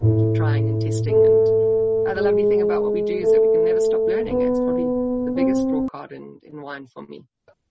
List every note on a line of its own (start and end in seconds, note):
0.01 1.07 A2
1.07 2.14 A3
2.14 3.21 G#3
3.21 4.28 A3
4.29 5.35 B3
5.35 5.88 C4